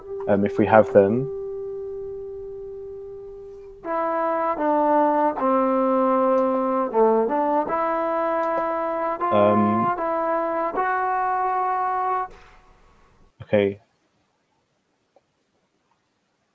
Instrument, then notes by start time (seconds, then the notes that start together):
trombone
0.00 G4
3.84 E4
4.57 D4
5.39 C4
6.91 A3
7.27 D4
7.68 E4
9.20 F4
9.97 E4
10.76 F#4